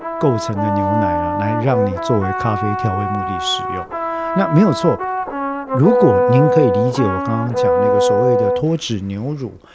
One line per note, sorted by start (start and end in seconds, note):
0.00 0.55 E4
0.55 1.66 D4
1.69 1.94 B3
1.94 2.21 E4
2.21 3.87 F#4
3.91 4.99 E4
4.99 5.27 F#4
5.30 5.67 C#4
5.67 5.81 C4
5.82 6.93 B3
6.95 7.51 C#4
7.52 8.63 B3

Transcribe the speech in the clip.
构成的牛奶啊，来让你作为咖啡调味目的使用，那没有错。如果您可以理解我刚刚讲那个所谓的脱脂牛乳、